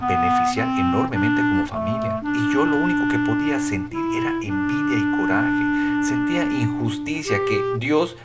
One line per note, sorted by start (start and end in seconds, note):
0.01 0.55 B3
0.55 1.10 C4
1.12 1.67 D4
1.71 2.22 A3
2.22 3.88 D4
3.91 4.45 E4
4.45 7.22 D4
7.24 7.79 G4